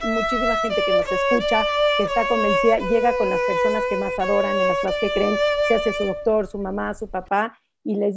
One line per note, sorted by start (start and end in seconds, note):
0.00 0.69 E5
0.69 1.04 D5
1.06 1.40 C#5
1.40 2.07 D5
2.07 2.77 C#5
2.79 4.19 B4
4.20 4.87 C#5
4.87 6.26 D5